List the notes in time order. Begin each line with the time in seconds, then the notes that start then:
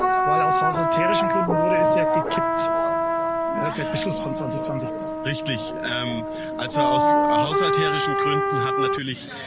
0.00 F#4
0.74 E4
1.50 D#4
2.26 E4
3.75 D#4
6.73 D4
7.50 G4